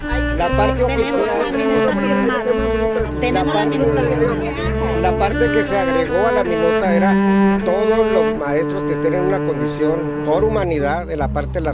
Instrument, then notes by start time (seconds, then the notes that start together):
cello
0.01 D4
0.40 C4
0.76 A#3
1.52 A3
1.91 G3
2.28 A3
3.05 D3
4.56 A3
5.31 D4
5.67 C4
6.08 B3
6.45 A3
6.84 G3
7.60 A3
8.35 D3